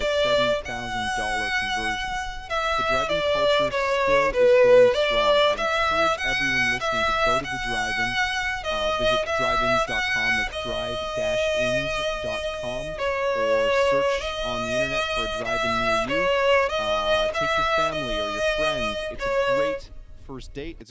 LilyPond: \new Staff \with { instrumentName = "violin" } { \time 4/4 \tempo 4 = 97 d''4 fis''2. | e''4 d''4 cis''4 b'4 | d''4 e''4 fis''4 e''4 | fis''2 dis''4 e''4 |
fis''4 dis''2.~ | dis''4 cis''2 dis''4~ | dis''4 e''4 cis''4 dis''4 | e''4 dis''2 cis''4 | }